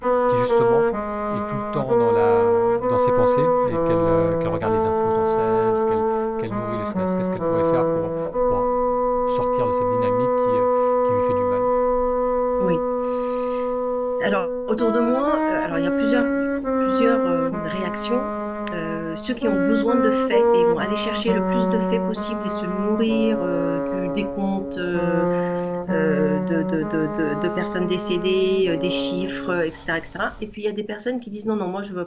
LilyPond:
\new Staff \with { instrumentName = "bassoon" } { \time 4/4 \tempo 4 = 65 b8 ais8 gis4 ais4 b4 | e4 a2 gis8 fis8 | e4 b2.~ | b1 |
e'8 dis'8 cis'4 c'4 gis4~ | gis4 cis'8 c'8 ais8 gis8 fis4 | gis4 cis2 f4 | fis4 gis2 cis4 | }